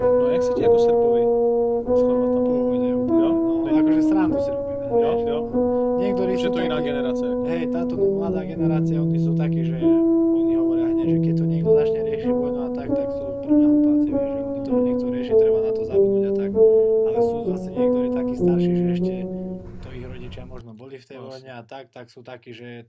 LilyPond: \new Staff \with { instrumentName = "tuba" } { \time 4/4 \tempo 4 = 98 b4 ais2 b4~ | b4 e'4 dis'4 cis'4 | ais4 b2.~ | b4 g8 fis8 e2 |
e'2 e4 a4 | b4 cis'4 d'4 cis'4 | b4 a4 g4 a4 | ais8 fis8 b4 f4 fis4 | }